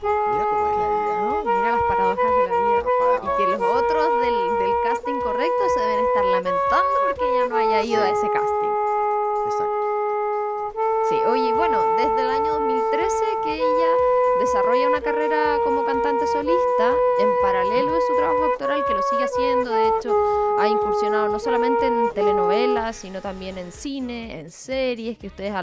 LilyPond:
\new Staff \with { instrumentName = "saxophone" } { \time 4/4 \tempo 4 = 84 gis'2 ais'4 b'8 ais'8 | b'8 cis''8 ais'2 b'4~ | b'4 cis''4 b'8 a'8 gis'4~ | gis'2. a'4~ |
a'2. b'4~ | b'4 ais'2 b'4~ | b'2 cis''4 b'8 a'8 | gis'2 ais'4 gis'4 | }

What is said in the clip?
Mira cómo es la idea. No, mira las paradojas de la vida. Y que los otros del, del casting correcto se deben estar lamentando porque ella no haya ido Sí. a ese casting. Exacto. Sí, oye, bueno, desde el año 2013 que ella desarrolla una carrera como cantante solista en paralelo de su trabajo actoral, que lo sigue haciendo, de hecho ha incursionado no solamente en telenovelas, sino también en cine, en series, que ustedes a